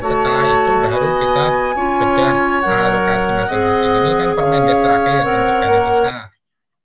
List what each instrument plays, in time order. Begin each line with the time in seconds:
0.00 bassoon A3, clarinet F#4, oboe C#5, flute A5
0.89 bassoon B3, oboe D#5, flute G#5
1.75 bassoon C#4, clarinet F4, oboe C#5
2.60 bassoon F#3, clarinet A#4, flute F#5
3.47 bassoon C4, clarinet G#4, oboe D#5
4.37 bassoon C#4, oboe C#5, flute F5
5.23 bassoon C4, clarinet A#4, flute F#5
5.66 bassoon A#3